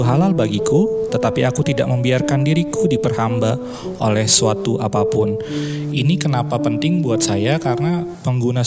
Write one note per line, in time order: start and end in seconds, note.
0.00 0.53 E3
0.56 1.08 A3
1.08 1.61 B3
1.61 2.16 C#4
2.19 2.72 D4
2.72 3.26 A3
3.26 3.81 B3
3.83 4.37 F#3
4.37 4.91 G3
4.92 5.46 A3
5.46 6.56 D3
6.56 7.08 D4
7.08 7.63 E4
7.63 8.15 F4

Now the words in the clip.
halal bagiku, tetapi aku tidak membiarkan diriku diperhamba oleh suatu apa pun. Ini kenapa penting buat saya karena pengguna